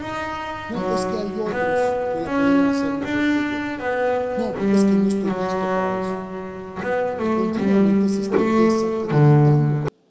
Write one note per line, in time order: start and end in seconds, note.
0.00 0.74 D#4
0.74 1.50 F#3
1.52 2.26 B3
2.26 3.02 C#4
3.04 3.79 D4
3.79 4.55 B3
4.58 5.29 G3
5.29 6.81 F#3
6.82 7.19 B3
7.19 7.57 A3
7.57 8.33 G3
8.37 9.11 A3
9.11 9.87 D3